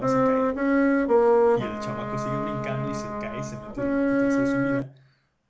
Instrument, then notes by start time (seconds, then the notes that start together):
bassoon
0.00 C4
0.55 C#4
1.07 A#3
1.59 G#3
3.76 C#4